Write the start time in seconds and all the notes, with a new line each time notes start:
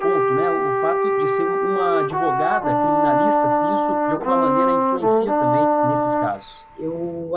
0.00 G4
2.12 F#4
2.62 D4
4.24 C4
5.00 A3
5.26 D4